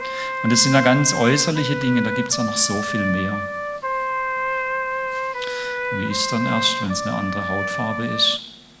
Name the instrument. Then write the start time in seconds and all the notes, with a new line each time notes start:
trumpet
0.00 C5
1.54 B4
2.31 D5
3.82 C5
5.34 B4
6.09 C5
6.89 D5